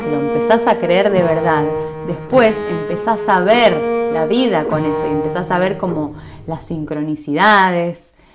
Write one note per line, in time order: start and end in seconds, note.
0.00 1.17 A#3
1.17 2.34 D#3
2.35 3.52 G#3
3.54 4.72 A#3
4.72 5.89 D#3